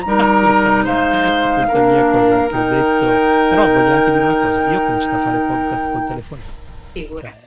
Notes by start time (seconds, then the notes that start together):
0.00 G3 D#4 A#5
0.07 A#4
0.84 G#3 C5 F5
1.68 A#3 D4 A#4
2.48 D#3 D#4 G5